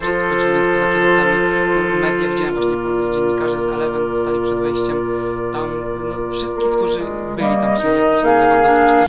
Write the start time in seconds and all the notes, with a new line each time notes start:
0.00 F3 F4 A4 C5
2.51 A#2 A#4 D5
6.54 A#3
6.97 G#3
7.38 G3 A#3 D#5
7.78 D#3 D#4
8.21 A#3 G#4 F5
8.64 D4